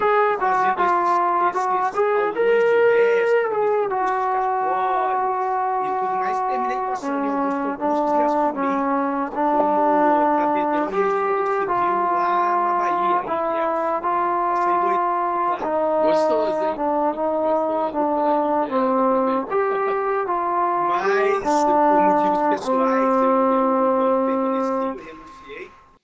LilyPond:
\new Staff \with { instrumentName = "trombone" } { \time 4/4 \tempo 4 = 77 gis'8 fis'8 f'4 fis'8 gis'8 ais'4~ | ais'8 gis'8 fis'2.~ | fis'4 cis'4 d'4 cis'4 | d'2 g'4 f'4~ |
f'4 e'4 f'2 | dis'4. d'8 dis'4 d'4 | c'4 g'4 f'4 g'8 d'8~ | d'4 c'2. | }